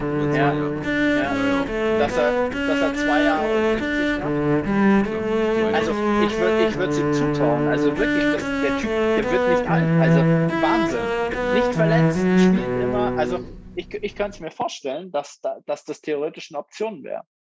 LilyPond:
\new Staff \with { instrumentName = "cello" } { \time 4/4 \tempo 4 = 143 d2 d'4 cis'4 | a4 b4 cis'4 d'4 | a4 d'4 d4 g4 | a2 gis4 a4 |
d2. d'4 | cis'4 a4 b4 e4~ | e4 e'4 ais4 b4 | e4 fis4 b,2 | }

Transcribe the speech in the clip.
über zwei ja. Jahre. Ja. Ja, ja. Dass, er, dass er zwei Jahre und 60 macht. Ja, klar. Also ich würde ich es ihm zutrauen. Also wirklich, dass der Typ, der wird nicht alt. Also Wahnsinn. Ja, Nicht verletzt, spielt immer. Also ich, ich könnte es mir vorstellen, dass, da, dass das theoretisch eine Option wäre.